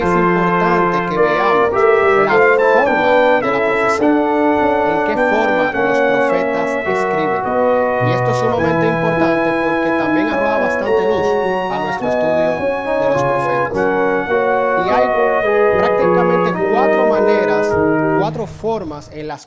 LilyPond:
<<
  \new Staff \with { instrumentName = "trumpet" } { \time 4/4 \tempo 4 = 105 c''2 d''4 e''4 | f''8 a''8 g''4 e''4 fis''4~ | fis''4 g''4 fis''4 e''4~ | e''4 dis''2 gis''4~ |
gis''2. ais''4~ | ais''4 gis''2. | fis''2 dis''2 | cis''4 dis''4 b'4 ais'4 | }
  \new Staff \with { instrumentName = "horn" } { \time 4/4 a'2 ais'2 | c''4 b'4 a'2~ | a'4 b'4 cis''2 | ais'4 b'2.~ |
b'2 cis''2~ | cis''8 dis''16 f''16 dis''4 cis''4. b'8 | ais'4 cis''4 dis''8 cis''8 b'4~ | b'4 ais'4. gis'4 g'8 | }
  \new Staff \with { instrumentName = "trombone" } { \time 4/4 f'2. g'4 | f'8 e'8 d'4 e'4 d'4~ | d'2 cis'2 | fis'2. e'4~ |
e'2. fis'4~ | fis'2~ fis'8 dis'8 f'4 | cis'4 fis'2 gis'4~ | gis'4 dis'2. | }
  \new Staff \with { instrumentName = "tuba" } { \time 4/4 f2 ais4 a8 g8 | a4 b4 cis'4 d'4 | cis'4 b4 ais2 | fis4 b4 b,4 e4 |
e'4. dis'8 cis'8 b8 a8 gis8 | fis4 b4 cis'4 cis4 | fis4 ais4 b8 ais8 gis8 fis8 | f4 g4 gis4 dis4 | }
>>